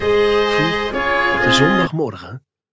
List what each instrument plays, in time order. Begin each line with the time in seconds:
0.00 tuba G#3, cello G#4, oboe C5 D#5
0.92 tuba C#4, cello F4, oboe G#4 C#5
1.40 tuba C4, oboe D#5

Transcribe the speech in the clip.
Vroeg, op de zondagmorgen,